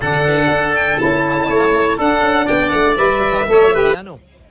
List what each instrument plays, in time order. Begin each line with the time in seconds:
0.00 tuba D3, saxophone D4, oboe A4, violin F#5
0.49 tuba D4
0.75 violin G5
0.98 tuba C#4, saxophone E4, violin A5
1.49 tuba A3, oboe C#5
1.97 tuba D4, saxophone D4, oboe A4, violin F#5
2.21 tuba C#4
2.45 tuba B3, oboe D5, violin G5
2.69 tuba A3, violin F#5
2.97 tuba G3, saxophone B4, violin E5
3.47 tuba A3, saxophone A4, oboe C#5
3.73 saxophone G4, oboe B4